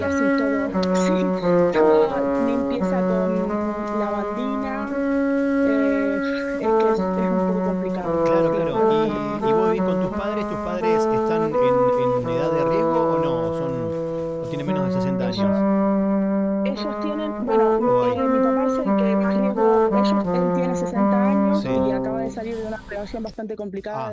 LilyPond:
\new Staff \with { instrumentName = "bassoon" } { \time 4/4 \tempo 4 = 86 cis'4 fis4 f8 dis8 cis4 | fis4 gis2 cis'4~ | cis'4. a8 fis4. e8~ | e8 a8 gis8 a8 fis8 gis4 a8~ |
a8 b4 e2~ e8~ | e4 fis4 g2 | gis4 a8 b8 c'4 g4 | a8 g8 f4 g4 c4 | }